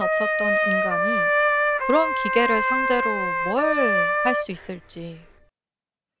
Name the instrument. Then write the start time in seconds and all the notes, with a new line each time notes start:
trumpet
0.00 D#5
0.90 D5
1.80 C5
3.57 D5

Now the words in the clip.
없었던 인간이 그런 기계를 상대로 뭘할수 있을지.